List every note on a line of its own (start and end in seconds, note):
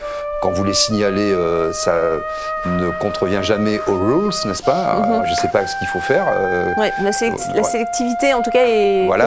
0.00 0.89 D5
0.89 4.59 D#5
4.62 5.51 F5
5.51 7.36 G5
7.37 9.22 F5